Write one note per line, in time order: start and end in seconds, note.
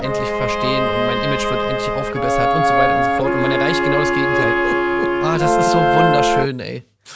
0.00 2.15 G#3
0.00 3.23 G#4
0.00 2.14 C5
0.00 2.14 D#5
2.14 5.36 C#3
2.14 3.21 C#5
2.14 3.22 F5
3.22 6.44 F4
3.22 5.36 G#4
3.22 5.37 C#5
5.37 6.46 A3
5.37 6.46 C5
5.37 6.44 F5